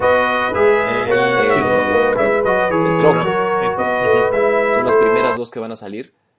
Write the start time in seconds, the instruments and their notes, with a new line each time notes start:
0.00 tuba B3, trombone F#4, horn B4, trumpet D#5
0.54 tuba G#3, trombone G#4, trumpet E5
1.05 tuba A#3, trombone F#4, horn C#5, trumpet F#5
1.50 trumpet E5
1.61 tuba B3, horn B4, trumpet D#5
1.90 tuba A#3
2.15 tuba G#3, trombone E4, trumpet E5
2.44 tuba F#3, trombone F#4, trumpet D#5
2.70 tuba E3, trombone G#4, trumpet C#5
3.22 tuba F#3, trombone F#4, horn A#4
3.75 tuba B3, horn B4, trumpet D#5
4.03 tuba A3
4.30 tuba G#3, trombone E4, trumpet E5
4.86 tuba A3, horn A4, trumpet C5